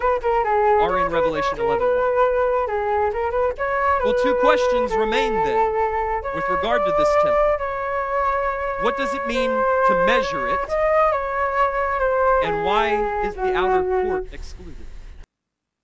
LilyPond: \new Staff \with { instrumentName = "flute" } { \time 4/4 \tempo 4 = 135 b'8 ais'8 gis'4 cis''8 b'8 cis''8 ais'8 | b'2 gis'4 ais'8 b'8 | cis''4 b'2 a'4~ | a'2 cis''4 d''4~ |
d''4 cis''2.~ | cis''4 c''2 cis''4 | dis''4 cis''2 c''4 | gis'2 fis'2 | }